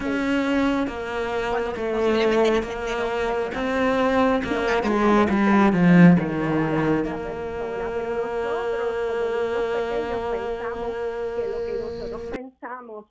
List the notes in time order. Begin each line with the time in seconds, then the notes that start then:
0.00 C#4
0.87 A#3
1.76 A3
2.62 A#3
3.54 C4
4.44 A#3
4.83 G#3
5.29 G3
5.72 F3
6.19 D#3
7.04 A#3